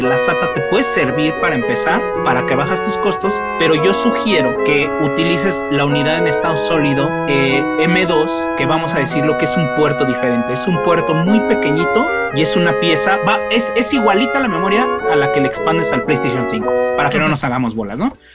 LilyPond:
<<
  \new Staff \with { instrumentName = "trumpet" } { \time 4/4 \tempo 4 = 112 dis''4 cis''4 dis''2 | cis''2 c''4 cis''4 | dis''8 e''16 fis''16 e''2 fis''4 | gis''2 fis''4 gis''4~ |
gis''4 fis''2 gis''4~ | gis''4 fis''4 f''4 dis''4~ | dis''2 f''4 cis''4 | fis''4 e''4 fis''8 e''8 dis''4 | }
  \new Staff \with { instrumentName = "horn" } { \time 4/4 b'4 cis''2 b'4~ | b'4 a'4 gis'4 cis'4 | gis'2. b'4~ | b'1~ |
b'8 cis''8 dis''2. | c''8 cis''8 gis'4. ais'8 c''4~ | c''2 cis''4 gis'4 | cis''4 b'4 fis'2 | }
  \new Staff \with { instrumentName = "trombone" } { \time 4/4 fis'2. gis'4~ | gis'4 fis'2 e'4 | dis'8 c'8 cis'2 dis'4~ | dis'4 e'4 fis'4 e'4~ |
e'4 fis'2. | f'4 dis'4 f'8 g'8 gis'4~ | gis'2. f'4 | fis'4 e'4 cis'4 b4 | }
  \new Staff \with { instrumentName = "tuba" } { \time 4/4 b4 ais4 b8 ais8 gis8 fis8 | f4 fis4 gis4 ais4 | c'8 gis8 cis'2 b8 a8 | gis8 fis8 e4 dis'4 e'4 |
e4 b2. | gis8 ais8 c'4 cis'4 gis4~ | gis2 cis'4. b8 | a4 gis4 ais4 b4 | }
>>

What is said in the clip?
la SATA, te puede servir para empezar, para que bajas tus costos, pero yo sugiero que utilices la unidad en estado sólido eh, M2, que vamos a decir lo que es un puerto diferente. Es un puerto muy pequeñito y es una pieza, es, es igualita la memoria a la que le expandes al PlayStation 5, para que no nos hagamos bolas, ¿no?